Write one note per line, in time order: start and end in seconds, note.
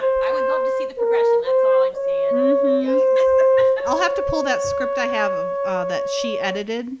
0.00 0.93 C5
0.97 1.43 A#4
1.43 1.90 C5
1.93 2.84 C#5
2.84 3.78 C5
3.78 6.64 C#5